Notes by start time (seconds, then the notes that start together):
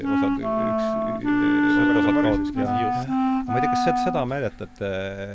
0.00 C#4
0.39 A3
1.22 D4
2.53 C4
2.63 B3
3.05 C4
3.44 B3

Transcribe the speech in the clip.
osad, üks, osad kaot-, jah. aga ma ei tea, kas seda, seda mäletate,